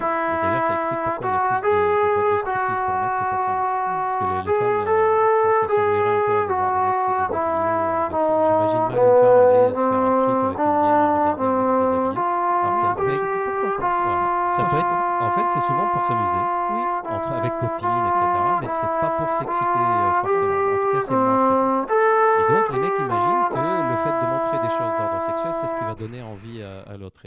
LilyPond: \new Staff \with { instrumentName = "trombone" } { \time 4/4 \tempo 4 = 74 e'4. fis'8 gis'4 fis'4~ | fis'4. gis'8 a'4 gis'4 | fis'4 e'4 dis'4 b4 | c'4 d'4 c'4 f'4 |
g'4 f'2.~ | f'4 e'4 f'4 e'4 | f'4 g'4 c'4 a'4 | g'8 f'8 e'2. | }